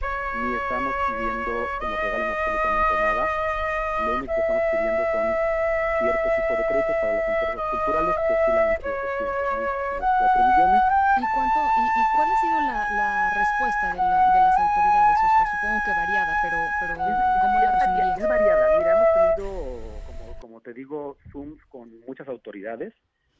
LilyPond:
\new Staff \with { instrumentName = "flute" } { \time 4/4 \tempo 4 = 99 cis''2. dis''4~ | dis''2. e''4~ | e''1~ | e''8 dis''4 e''4 cis''4.~ |
cis''8 fis''4. g''8 a''4.~ | a''4 gis''2 fis''4 | gis''4 a''8 gis''2~ gis''8 | fis''2 dis''4 e''4 | }